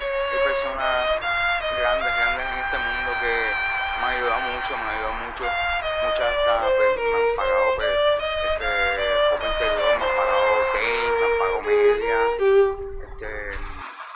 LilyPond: \new Staff \with { instrumentName = "violin" } { \time 4/4 \tempo 4 = 150 cis''2 dis''4 f''4 | dis''4 f''4 g''2~ | g''1~ | g''4. f''4 dis''4 d''8~ |
d''8 c''4 ais'4 c''4 d''8~ | d''8 dis''4 f''4 d''4 dis''8~ | dis''8 d''8 c''2 ais'4~ | ais'4 gis'4 ais'4 g'4 | }